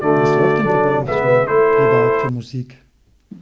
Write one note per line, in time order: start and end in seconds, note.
0.00 0.63 D3
0.00 0.64 A3
0.00 0.61 F#4
0.00 1.04 D5
0.61 1.08 F#3
0.61 1.05 D4
0.61 1.03 A4
1.06 1.48 G#3
1.06 1.47 B3
1.06 1.47 B4
1.06 1.47 E5
1.47 2.29 A3
1.47 2.29 E4
1.47 2.29 A4
1.47 2.29 C5